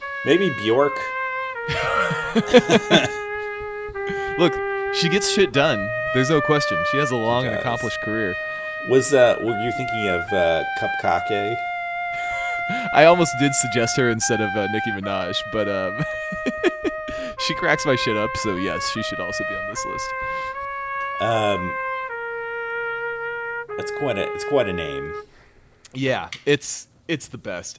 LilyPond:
\new Staff \with { instrumentName = "trumpet" } { \time 4/4 \tempo 4 = 76 cis''4 c''4 ais'4 gis'4~ | gis'4 g'2 dis''4 | d''4 dis''2. | f''4 g''4 f''2~ |
f''2 g''4 dis''4~ | dis''2 c''4. cis''8 | dis''4 c''4 cis''4 c''4 | ais'2 gis'2 | }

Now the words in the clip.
Maybe Bjork. Look, she gets shit done. There's no question. She has a long and accomplished career. Was uh, were you thinking of uh, CupcakKe? I almost did suggest her instead of uh, Nicki Minaj, but um, she cracks my shit up. So yes, she should also be on this list. Um, that's quite a it's quite a name. Yeah, it's it's the best.